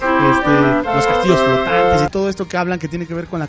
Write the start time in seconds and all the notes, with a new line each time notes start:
0.00 C4 E4 G4 C5
0.41 B3 D4 D5
0.62 E5
0.83 A3 A4 C5 F5
1.04 B3
1.25 C4 G4 E5
1.67 F3 A4 F5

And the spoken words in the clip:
este, los castillos flotantes y todo esto que hablan que tiene que ver con la